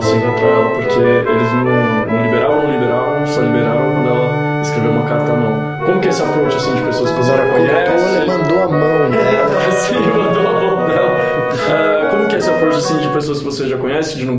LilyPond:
<<
  \new Staff \with { instrumentName = "trumpet" } { \time 4/4 \tempo 4 = 145 e''2~ e''8 d''8 c''4 | d''4 e''4 fis''2~ | fis''1~ | fis''1~ |
fis''4 gis''2 fis''4 | e''4 dis''4 e''4 dis''4 | cis''2 dis''2 | e''4 fis''4 dis''4 cis''4 | }
  \new Staff \with { instrumentName = "horn" } { \time 4/4 a'2 b'4 a'4~ | a'8 b'8 a'2.~ | a'1~ | a'2 fis'4 b'4~ |
b'2.~ b'8 a'8 | gis'8 ais'8 b'2.~ | b'4 ais'4 b'2~ | b'4 cis''4 b'2 | }
  \new Staff \with { instrumentName = "trombone" } { \time 4/4 c'8 b8 c'4 b4 e'4 | d'4 e'4 d'2~ | d'1~ | d'2 fis'8 cis'8 dis'8 e'8 |
fis'8 dis'8 e'4 b8 cis'8 dis'4 | e'4 fis'4 e'4 fis'4 | gis'4 fis'2. | gis'4 cis'4 dis'8 e'8 fis'4 | }
  \new Staff \with { instrumentName = "tuba" } { \time 4/4 a,4 a4 gis4 a4 | b4 cis'4 d'2 | d1~ | d2 ais4 b8 cis'8 |
dis'8 b8 e8 fis8 gis8 a8 b4 | cis'4 b8 a8 gis4 fis4 | e4 fis4 b4 ais4 | gis4 ais4 b4 fis4 | }
>>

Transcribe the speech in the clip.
sample pra ela, porque eles não, não liberavam, não liberavam, só liberaram quando ela escreveu uma carta à mão. Como que é esse approach, assim, de pessoas que você já conhece? mandou a mão dela. Sim, mandou a mão dela. Ah, como que é esse approach, assim, de pessoas que você já conhece, de não